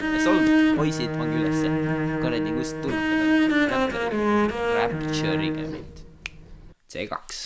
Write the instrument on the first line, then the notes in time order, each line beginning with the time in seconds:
cello
0.00 D#4
0.77 D#3
2.90 D#4
3.50 D4
3.69 C4
3.91 A#3
4.11 G#3
4.49 A#3
4.91 D#3